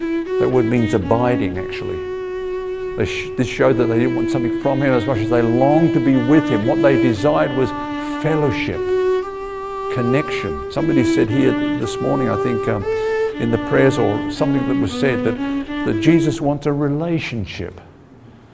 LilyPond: \new Staff \with { instrumentName = "viola" } { \time 4/4 \tempo 4 = 117 e'8 fis'8 e'8 dis'8 cis'4 fis'4~ | fis'2. e'4~ | e'4 dis'4 e'2 | d'4 e'4 d'2~ |
d'4 fis'4 g'2~ | g'4 e'4 d'4 g'4~ | g'4 a'4 d'2 | cis'4 b4 cis'8 d'8 e'4 | }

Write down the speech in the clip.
That word means abiding, actually. This showed that they didn't want something from him as much as they longed to be with him. What they desired was fellowship, connection. Somebody said here this morning, I think, um, in the prayers or something that was said, that, that Jesus wants a relationship.